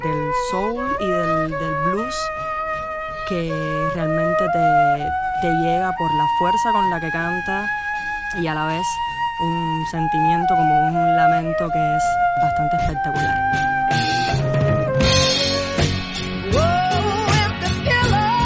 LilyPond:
\new Staff \with { instrumentName = "flute" } { \time 4/4 \tempo 4 = 121 b'4. cis''8 dis''4 cis''4 | dis''2. cis''4 | dis''4 f''4 fis''2 | ais''2 gis''2~ |
gis''4 ais''2. | gis''4 fis''4 f''4 dis''8 f''8~ | f''2 g''2~ | g''4 dis''4 c''4 cis''4 | }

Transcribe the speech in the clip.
del soul y del, del blues que realmente te, te llega por la fuerza con la que canta y a la vez un sentimiento como un lamento que es bastante espectacular.